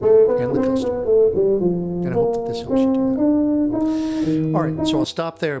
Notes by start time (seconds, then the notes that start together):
0.01 A3
0.27 B3
0.56 C4
0.82 B3
1.05 A3
1.34 G3
1.60 F3
2.13 A#3
2.69 C4
3.17 D4
3.72 D#4
4.22 D#3
4.77 D#4